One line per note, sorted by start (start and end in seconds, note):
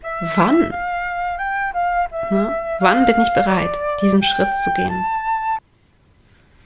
0.03 0.70 E5
0.70 1.38 F5
1.38 1.73 G5
1.73 2.08 F5
2.11 2.79 E5
2.79 3.47 F5
3.47 4.17 D5
4.21 4.88 G5
4.88 5.58 A5